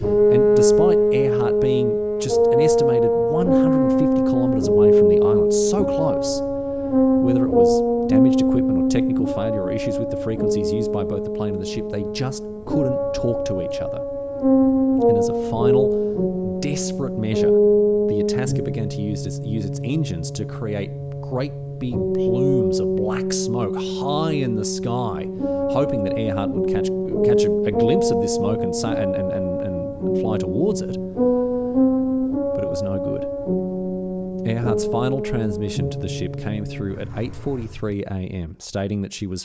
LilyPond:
\new Staff \with { instrumentName = "tuba" } { \time 4/4 \tempo 4 = 52 gis2 ais4 c'4 | gis4 cis'4 c'8 ais8 c'4 | cis'4 gis2 cis'4~ | cis'8 c'8 ais8 gis8 fis4 gis4 |
cis2. fis4~ | fis2 cis'4 fis8 gis8 | ais4 cis'4 fis4 b8 c'8 | cis'4 fis4 gis4 cis4 | }